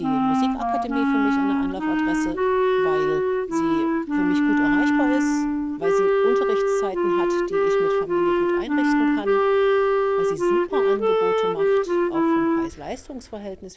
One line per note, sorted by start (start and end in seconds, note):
0.00 0.57 C4
0.57 0.86 A#3
0.87 1.74 C#4
1.76 2.33 D#4
2.33 3.47 F#4
3.47 4.05 E4
4.07 5.80 D4
5.80 6.92 G4
6.92 7.49 F4
7.49 8.06 G4
8.06 8.64 F4
8.65 9.23 D4
9.23 10.37 G4
10.37 10.65 F4
10.70 10.99 G4
10.99 11.56 A4
11.56 11.85 G4
11.85 12.10 F4
12.10 12.68 E4